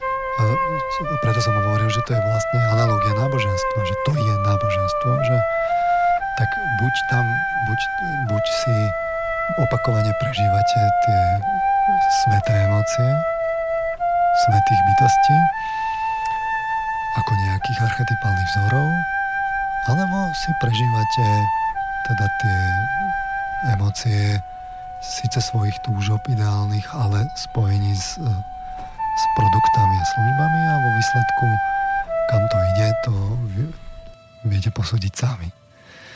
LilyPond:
\new Staff \with { instrumentName = "flute" } { \time 4/4 \tempo 4 = 58 c''4 d''4 e''8. d''16 c''4 | d''4 e''8 f''8 g''2 | e''2 f''4 g''4 | e''4. f''8 g''4 a''4~ |
a''4 g''2. | a''4 g''2 fis''4~ | fis''1 | a''4 g''2 e''4 | }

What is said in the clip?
a preto som hovoril, že to je vlastne analogia náboženstva, že to je náboženstvo, že tak buď tam, buď, buď si opakovane prežívate tie sveté emócie svetých bytostí, ako nejakých archetypálnych vzorov, alebo si prežívate teda tie emócie síce svojich túžob ideálnych, ale spojení s, s produktami a službami a vo výsledku kam to ide, to viete posúdiť sami.